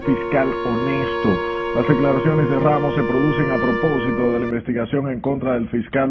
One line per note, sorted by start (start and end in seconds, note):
0.00 4.51 A#3
0.00 4.51 F4
0.00 2.58 C#5
0.00 4.51 A#5
2.60 4.51 D5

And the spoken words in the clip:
fiscal honesto. Las declaraciones de Ramos se producen a propósito de la investigación en contra del fiscal